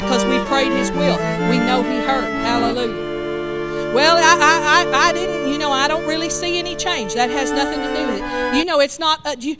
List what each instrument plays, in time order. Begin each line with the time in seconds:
0.00 cello G3, viola G4, violin A#4 D5
0.22 viola F4
0.43 cello A3, viola E4, violin A4 C#5
0.72 cello G3
0.92 cello F3, viola F4, violin D5
1.17 cello E3, viola A3, violin E5
1.38 cello F3, viola D4, violin F5
1.60 cello G3
1.83 cello A3, violin E5
2.30 cello A2, viola C#4
2.55 violin G4
2.76 cello D3, viola A3, violin F4 D5
6.82 violin A4
7.25 cello D4, viola D4, violin F#5
7.73 cello C4
8.18 cello B3, violin B4 G#5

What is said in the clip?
Because we prayed His will. We know He heard. Hallelujah. Well, I, I, I, didn't, you know, I don't really see any change. That has nothing to do with it. You know, it's not, uh,